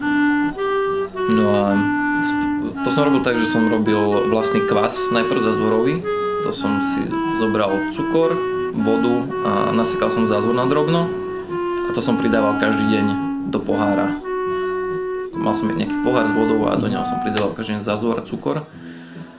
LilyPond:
\new Staff \with { instrumentName = "clarinet" } { \time 4/4 \tempo 4 = 110 d'4 g'4 fis'4 d'4~ | d'4 cis'4 dis'4 e'8 fis'8 | g'4 fis'2 gis'4 | cis'4 e'4 dis'8 e'8 fis'4 |
cis'4 fis'2.~ | fis'4 f'4 cis'2~ | cis'4 d'4 fis'2 | e'4 d'2 b4 | }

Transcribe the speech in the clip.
No a sp- to som robil tak, že som robil vlastný kvas, najprv zázvorový. To som si zobral cukor, vodu a nasekal som zázvor na drobno a to som pridával každý deň do pohára. Mal som nejaký pohár s vodou a do neho som pridával každý deň zázvor a cukor.